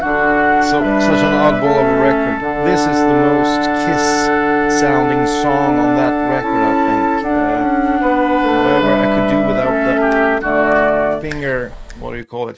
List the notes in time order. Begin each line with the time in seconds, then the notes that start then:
0.00 D3 D4 F#4 F#5
0.79 G3 B4 E5
1.61 A3 C#4 A4
2.39 D3 D4 F#5
5.63 D4
6.41 C#4 E4 A5
7.22 D4 F#5
7.60 C#4
8.01 B3 B4
8.42 A3
8.81 G3 E5
9.61 A3 C#4 A4
10.00 G4
10.41 D3 A3 F#4 D5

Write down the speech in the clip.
it's so such an oddball of a record. This is the most Kiss sounding song on that record, I think. Uh, however, I could do without the finger. What do you call it?